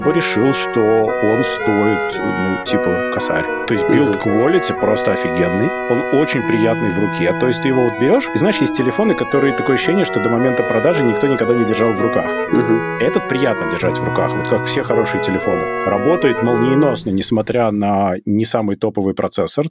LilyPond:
<<
  \new Staff \with { instrumentName = "trumpet" } { \time 4/4 \tempo 4 = 113 cis''2 dis''4 f''4 | fis''4 dis''4 b'4 e''4~ | e''4 dis''2. | gis''2. fis''8 gis''8~ |
gis''4. fis''4 e''4 dis''8~ | dis''8 e''4 fis''8 e''8 dis''4 cis''8~ | cis''2 b'2 | e''2 dis''4 cis''4 | }
  \new Staff \with { instrumentName = "trumpet" } { \time 4/4 ais'2 b'2 | ais'4 fis'2 b'4 | cis''4 b'2.~ | b'1~ |
b'8 cis''2 b'8 ais'8 b'8~ | b'4. cis''4. b'4~ | b'4 ais'4 fis'2 | b'4 cis''4. b'4. | }
  \new Staff \with { instrumentName = "saxophone" } { \time 4/4 fis'2. gis'4 | cis'4 b4 dis'4 gis'4 | fis'1 | e'1~ |
e'4. fis'2~ fis'8~ | fis'8 gis'4 fis'4. gis'16 a'16 gis'8~ | gis'8 fis'4 e'8 dis'2 | gis'4 fis'4. gis'16 a'16 gis'4 | }
  \new Staff \with { instrumentName = "tuba" } { \time 4/4 fis2 b8 ais8 gis4 | fis4 b4. ais8 gis4 | ais4 b2. | e2~ e8 e'4. |
dis'8 cis'8 b8 ais4 fis4 b8 | ais8 gis4 ais4 b4 e8~ | e8 fis4. b,2 | gis4 ais4 b4 e4 | }
>>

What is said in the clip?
бы решил, что он стоит, ну, типа, косарь. То есть build quality просто офигенный. Он очень приятный в руке. То есть ты его вот берешь, и знаешь, есть телефоны, которые такое ощущение, что до момента продажи никто никогда не держал в руках. Мгм. Этот приятно держать в руках, вот как все хорошие телефоны. Работает молниеносно, несмотря на не самый топовый процессор.